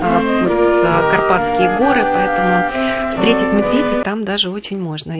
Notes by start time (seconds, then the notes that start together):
0.00 A3 C4 C5 F5
0.25 D#5
0.46 A#3 F4 A#4 D5
0.91 D#3 G4 D#5
1.35 A#3 D4 F5
1.59 G#4
1.81 B3 G4 G5
2.26 F5
2.68 C4 E5
3.15 F#3 A4 D5
3.60 G#3 B3 B4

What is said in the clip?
вот Карпатские горы, поэтому встретить медведя там даже очень можно.